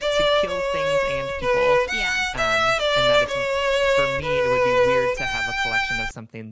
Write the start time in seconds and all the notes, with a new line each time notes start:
0.01 D5
0.47 C#5
1.41 B4
1.87 F#5
2.37 E5
2.79 D5
3.27 C#5
4.22 B4
5.16 G5